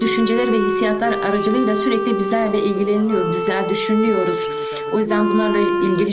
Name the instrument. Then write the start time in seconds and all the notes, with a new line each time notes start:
clarinet
0.00 F#4
1.01 G4
3.07 A4
5.07 F4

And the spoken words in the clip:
düşünceler ve hissiyatlar aracılığıyla sürekli bizlerle ilgileniliyor, bizler düşünüyoruz. O yüzden bunlarla ilgili